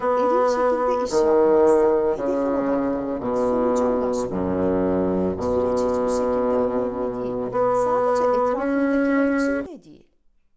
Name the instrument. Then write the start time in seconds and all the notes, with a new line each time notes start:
bassoon
0.00 B3
1.10 D#3
2.17 C#3
3.19 B2
4.30 F#2
5.36 B2
7.51 B3
8.56 C#4